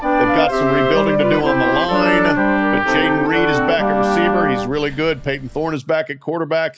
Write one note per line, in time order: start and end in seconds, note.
0.00 0.48 B3
0.00 0.47 D4
0.00 0.47 D5
0.00 0.26 G5
0.27 0.50 F5
0.47 0.93 C4
0.47 1.19 G4
0.47 1.17 C5
0.47 0.94 E5
0.93 1.40 G3
0.93 1.40 D5
1.19 1.39 F4
1.19 1.42 B4
1.39 1.87 C3
1.39 1.86 E4
1.39 1.90 C5
1.45 1.87 G4
1.87 2.36 F#3
1.87 2.84 D4
1.87 2.34 A4
1.87 2.35 D5
2.35 2.83 G3
2.35 3.29 G4
2.35 2.59 C5
2.60 2.83 A#4
2.84 3.31 C3
2.84 3.30 D#4
2.84 3.79 A4
3.29 3.77 D3
3.29 3.51 D4
3.29 3.76 F#4
3.51 3.74 C4
3.76 4.70 G3
3.76 4.70 A#3
3.76 4.71 D4
3.76 4.72 G4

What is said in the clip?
They've got some rebuilding to do on the line, but Jayden Reed is back at receiver. He's really good. Payton Thorne is back at quarterback.